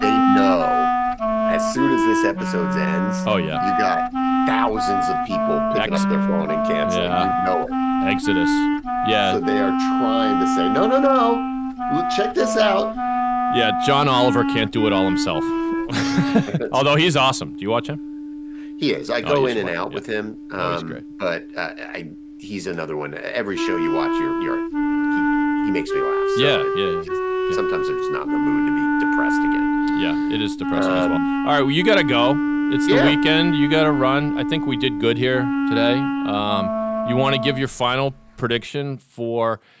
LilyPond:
\new Staff \with { instrumentName = "clarinet" } { \time 4/4 \tempo 4 = 51 c'8 b8 a8 e'8 fis4 b8 c'8 | b8 a8 g8 a8 b8 c'8 d'8 b8 | c'2 b8 a8 b4 | cis'8 d'8 e'8 cis'8 d'2~ |
d'1 | e'4 d'4 g'4 fis'4 | d'2 cis'4 d'4~ | d'2 cis'4 a4 | }